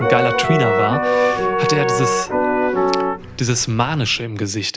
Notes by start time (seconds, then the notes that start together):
0.00 A#3 F#4 C#5 F#5
0.32 B4
0.43 F#3 A#4 E5
0.88 B3 B4 D5
1.35 F#3 A#4 C#5
2.26 B3 D4 F#4 B4
2.72 F#3 C#4 A4